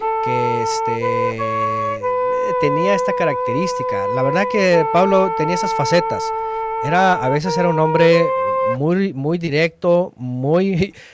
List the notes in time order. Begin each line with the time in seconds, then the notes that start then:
0.00 A4
0.99 B4
1.36 C#5
2.00 B4
4.70 A4
7.43 A#4
8.09 C5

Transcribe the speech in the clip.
que este, eh, tenía esta característica. La verdad que Pablo tenía esas facetas. Era, a veces era un hombre muy, muy directo, muy